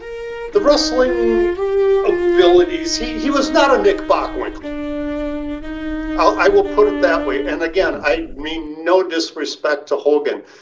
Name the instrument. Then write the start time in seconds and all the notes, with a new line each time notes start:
viola
0.00 A#4
0.53 D#4
1.06 F4
1.56 G4
2.07 F4
2.57 D#4
4.62 D4
5.62 D#4
6.63 D4